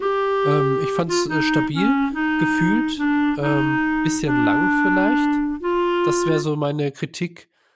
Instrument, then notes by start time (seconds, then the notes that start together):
clarinet
0.00 G4
1.06 F4
1.27 D#4
1.72 C#4
2.12 D#4
2.95 D4
3.40 D#4
4.23 D4
5.60 F4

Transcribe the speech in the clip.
Ähm, ich fand's äh, stabil, gefühlt, ähm, bisschen lang vielleicht. Das wäre so meine Kritik.